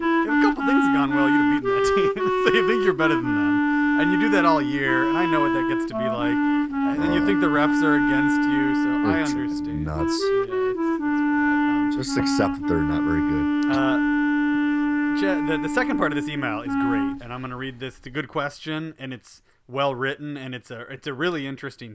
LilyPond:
\new Staff \with { instrumentName = "clarinet" } { \time 4/4 \tempo 4 = 112 e'8 d'8 cis'4 d'4 g'4 | fis'4. e'8 d'2~ | d'4 e'2 a8 d'8~ | d'8 cis'8 d'2.~ |
d'2~ d'8 e'8 g'8 fis'8 | e'8 d'2 cis'4 d'8~ | d'1~ | d'2. cis'4 | }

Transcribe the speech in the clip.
if a couple things have gone well, you'd have beaten that team. so you think you're better than them, and you do that all year. And I know what that gets to be like. And then you think the refs are against you. So I understand. nuts. Yeah, it's it's bad. Um, Just accept that they're not very good. Uh, the the second part of this email is great, and I'm going to read this. It's a good question, and it's well written, and it's a it's a really interesting